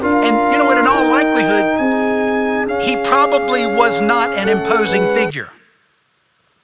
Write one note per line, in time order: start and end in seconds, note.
0.00 0.90 D4
0.00 0.90 F4
0.00 1.76 A#4
0.00 0.89 F5
0.89 1.79 D#4
0.89 2.67 D#4
0.89 1.77 G5
1.77 2.66 C4
1.77 4.42 G#4
1.77 2.65 G#5
2.66 4.43 C#4
2.66 5.31 C#4
2.66 4.43 F5
4.42 4.87 A3
4.42 4.85 A4
4.42 5.31 F#5
4.85 5.31 G#3
4.85 5.29 B4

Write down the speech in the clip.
And you know what, in all likelihood, he probably was not an imposing figure.